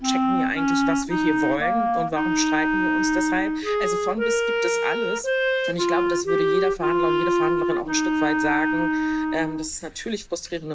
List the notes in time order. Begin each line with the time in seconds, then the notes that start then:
0.00 C4
0.52 C#4
1.07 D#4
1.58 A#3
2.12 D#4
3.62 G#4
4.17 A#4
5.23 C5
5.76 F4
6.24 G4
6.79 F4
7.84 D#4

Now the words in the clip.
checken wir eigentlich, was wir hier wollen und warum streiten wir uns deshalb. Also von bis gibt es alles. Und ich glaube, das würde jeder Verhandler und jede Verhandlerin auch ein Stück weit sagen, ähm, dass es natürlich frustrierende